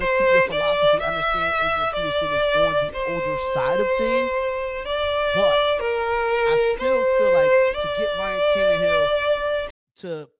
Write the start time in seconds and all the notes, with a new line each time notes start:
0.00 C5
0.51 D5
0.99 E5
1.92 D5
2.93 C5
4.85 D5
5.79 A#4
6.78 C5
7.74 D5